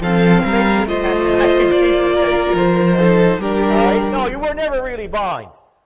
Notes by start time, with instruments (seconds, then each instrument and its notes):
0.00 cello F3, viola C4, violin A4 F5
0.44 cello G3, violin A#4
0.85 cello A3, viola F4, violin C5 D#5
1.70 cello A#3, violin D5
2.15 violin A#4
2.52 cello F3, violin C5
2.97 viola D#4, violin A4
3.37 cello G3, viola D4, violin G4 A#4